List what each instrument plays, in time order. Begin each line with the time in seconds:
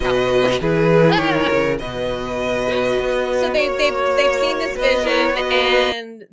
0.00 cello B2, viola F#4, violin B4 D#5
0.60 cello E3, viola E4, violin G#4 B4
1.15 cello D#3, violin A#4 C#5
1.51 cello C#3
1.78 cello B2, viola F#4, violin B4 D#5
2.98 cello B3
3.57 cello A#3, violin C#5
4.75 cello B3, violin B4 D#5
5.02 viola E4, violin A#4 C#5
5.34 viola F#4, violin B4 D#5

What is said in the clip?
coffee. Like. So they they've they've seen this vision and